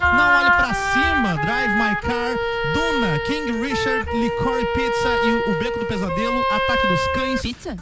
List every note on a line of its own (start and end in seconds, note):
0.00 0.67 F4
0.67 1.34 G4
1.35 2.02 G#4
2.02 3.69 A#4
3.69 4.03 A4
4.06 6.07 A#4
6.07 7.42 C5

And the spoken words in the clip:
Não olhe pra cima. Drive My Car. Duna, King Richard, Licorice Pizza e o, Beco do Pesadelo, Ataque dos Cães Pizza?